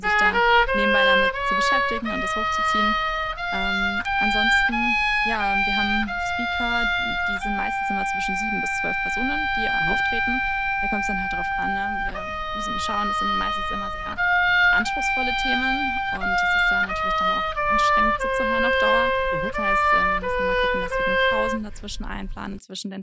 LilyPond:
\new Staff \with { instrumentName = "oboe" } { \time 4/4 \tempo 4 = 89 gis'8 ais'8 c''4 cis''4 dis''4~ | dis''4 f''4 g''4 gis''4 | g''4 f''2 g''4~ | g''1~ |
g''2 dis''2~ | dis''4 f''4 g''2 | f''4 dis''4 d''4 c''4~ | c''4 d''4 b'4 c''4 | }